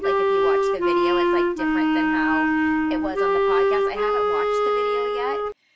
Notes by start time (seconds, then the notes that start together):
0.00 G4
0.78 F4
1.55 D#4
3.13 G4
3.94 G#4